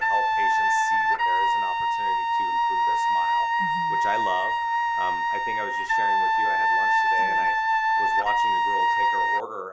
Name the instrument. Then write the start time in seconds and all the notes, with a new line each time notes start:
trumpet
0.00 A5
1.18 A#5
5.88 A5
8.25 A#5